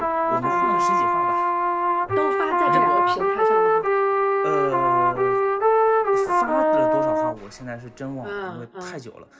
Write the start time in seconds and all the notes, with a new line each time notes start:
0.00 E4
0.43 F4
2.09 G4
2.51 F4
3.19 G4
3.37 A4
3.83 G4
4.71 F4
5.17 G4
5.60 A4
6.05 G4
6.27 F4
6.47 D#4